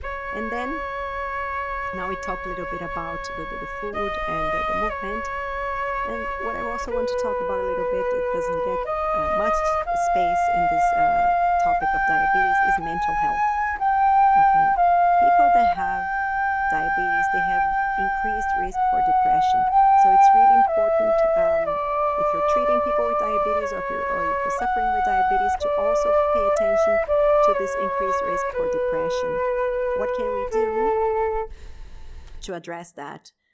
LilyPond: \new Staff \with { instrumentName = "flute" } { \time 4/4 \tempo 4 = 61 cis''1 | dis''4 cis''2 b'4~ | b'4 dis''4 f''2 | g''4 gis''4 g''4 f''4 |
g''2. fis''4 | g''4 e''4 d''2 | cis''4 fis''4 d''4 e''8 d''8 | cis''4 b'2 a'4 | }